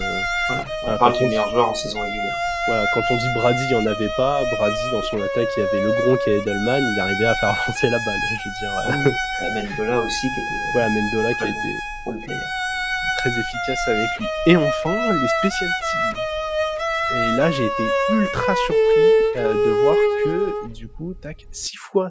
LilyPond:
\new Staff \with { instrumentName = "violin" } { \time 4/4 \tempo 4 = 93 f''4 dis''2 f''4~ | f''2 dis''2 | cis''2 fis''2 | gis''4 fis''2 gis''4~ |
gis''2. fis''4~ | fis''4 f''4 dis''4 e''4 | fis''8 e''8 dis''4 e''4 cis''4~ | cis''8 b'8 a'4 gis'2 | }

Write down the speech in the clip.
Euh, voilà, on parle du meilleur joueur en saison régulière. Voilà, quand on dit Brady, il y en avait pas. Brady, dans son attaque, il y avait le Gronk et Edelman, il arrivait à faire avancer la balle, je veux dire. Amendola aussi, qui était. Ouais, Amendola qui a été très efficace avec lui. Et enfin, les special teams. Et là, j'ai été ultra surpris euh, de voir que, du coup, tac, 6 fois